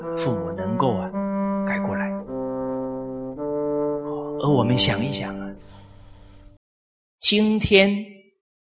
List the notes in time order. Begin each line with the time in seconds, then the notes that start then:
0.00 E3
0.56 F#3
1.11 G3
2.25 C3
3.35 D3
4.44 G2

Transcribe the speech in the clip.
父母能够啊改过来。而我们想一想啊，今天